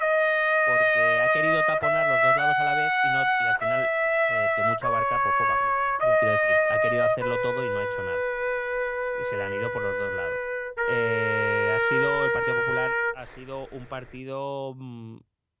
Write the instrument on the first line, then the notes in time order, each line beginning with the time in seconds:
trumpet
0.00 D#5
1.82 E5
2.38 F#5
3.60 E5
4.82 C#5
5.99 D#5
7.19 B4
10.77 A#4